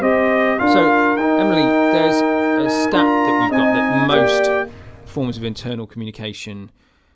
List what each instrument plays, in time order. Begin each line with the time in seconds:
0.00 tuba C4, trombone G4, horn C5, trumpet D#5
0.58 tuba D4, trombone F4, horn A#4, trumpet F5
1.15 tuba D#4, trombone D#4, trumpet G5
2.64 trumpet G#5
2.91 tuba D4, trombone F4, trumpet A#5
3.48 tuba C4, trombone D#4, horn D#5, trumpet G#5
4.08 tuba A#3, trombone G4, horn D5, trumpet G5